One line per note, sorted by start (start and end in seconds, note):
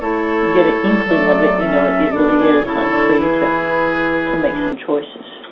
0.00 0.80 A3
0.00 1.06 E4
0.00 2.37 A4
0.00 1.05 C#5
0.83 1.05 G3
1.05 2.11 F#3
1.05 1.60 A3
1.05 1.60 D5
1.60 2.11 C#4
1.60 2.11 E5
2.11 2.63 B2
2.11 2.63 D4
2.11 2.63 D5
2.39 2.65 G#4
2.63 2.89 C#3
2.63 4.47 E4
2.63 3.20 A4
2.63 3.16 C#5
2.89 3.16 D3
3.17 4.72 E3
3.17 4.72 G#4
3.17 4.72 B4
4.51 4.72 D4